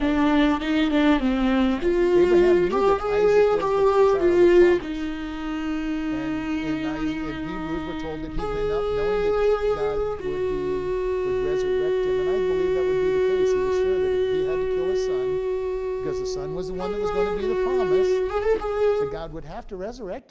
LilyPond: \new Staff \with { instrumentName = "viola" } { \time 4/4 \tempo 4 = 100 d'4 dis'8 d'8 c'4 f'4~ | f'8 g'8 gis'4 g'4 f'4 | dis'1~ | dis'2 gis'2~ |
gis'4 fis'2.~ | fis'1~ | fis'1 | gis'4 fis'4. gis'16 a'16 gis'4 | }